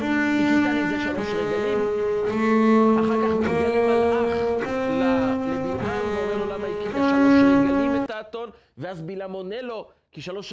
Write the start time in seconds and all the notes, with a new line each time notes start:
0.00 D4
1.16 G#3
2.30 A3
3.47 A#3
4.64 C4
5.81 G#3
6.92 C#4